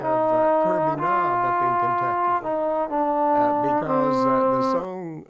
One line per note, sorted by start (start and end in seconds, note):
0.00 0.97 D#4
0.97 2.42 F4
2.42 2.89 D#4
2.89 3.85 D4
3.85 4.82 C4